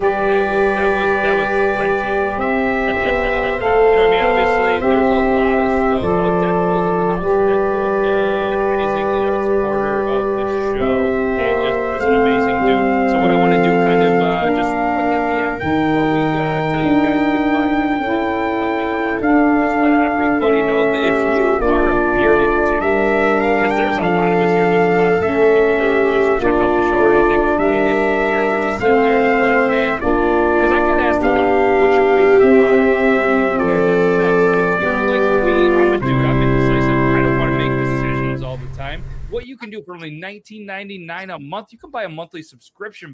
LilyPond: <<
  \new Staff \with { instrumentName = "trumpet" } { \time 4/4 \tempo 4 = 50 d''2 e''4 f''4 | e''4 d''2.~ | d''4 e''4 f''2~ | f''4 g''2. |
f''4 e''4 d''4 e''8 f''16 g''16 | f''4 e''4 d''4 e''4 | f''8. e''16 d''4 f''4 e''4 | d''2 c''2 | }
  \new Staff \with { instrumentName = "viola" } { \time 4/4 b'2 c''2~ | c''2 b'2~ | b'4 c''2 a'4 | ais'2. a'4~ |
a'4. g'8 f'4 ais'4 | a'4. g'8 f'4 ais'4 | c''4 f'4 g'2 | a'4 g'8 f'8 e'2 | }
  \new Staff \with { instrumentName = "saxophone" } { \time 4/4 g'2. a'4 | g'4 a'4 g'2~ | g'2 c'2 | d'4 dis'2 e'4 |
d'4 cis'4 d'2~ | d'4 cis'4 d'2 | c'4 d'2 c'4~ | c'4 b4 g2 | }
  \new Staff \with { instrumentName = "tuba" } { \time 4/4 g2 c'8 b8 a8 b8 | c'4 f4 g2~ | g4 c'8 ais8 a8 g8 f4 | ais4 dis4 d'4 cis'4 |
d'4 a4 ais8 a8 g4 | f4 a4 ais8 a8 g4 | a4 ais4 b4 c'4 | f4 g4 c2 | }
>>